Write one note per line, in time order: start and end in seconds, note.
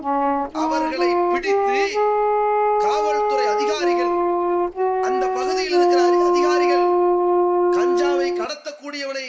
0.00 0.47 C#4
0.52 0.93 D#4
0.93 1.40 F4
1.41 1.88 G4
1.90 3.75 G#4
3.75 4.69 F4
4.71 5.65 F#4
5.65 8.45 F4